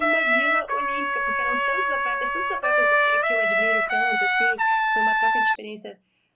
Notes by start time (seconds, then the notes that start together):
0.00 E5
0.68 C#5
2.62 D5
3.22 E5
3.89 F#5
4.58 A5